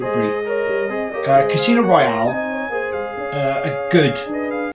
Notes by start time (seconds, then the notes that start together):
0.00 G#3 G#4 C5 D#5
0.45 A#4 C#5
0.68 G3
0.88 C4 G#4 D#5
1.11 A#3 G4 C#5
1.35 G#3 G#4 C5
1.58 F5
1.80 A#3 F#4 C#5 F#5
2.00 F4 A#5
2.25 C4 D#4 D#5 G#5
2.48 C#5
2.69 A#3 G#4 C5
2.92 G#3 F5
3.16 C#4 C#5
4.26 D4 B4
4.32 D#5
4.50 F5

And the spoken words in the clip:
it brief. Uh, Casino Royale, uh, a good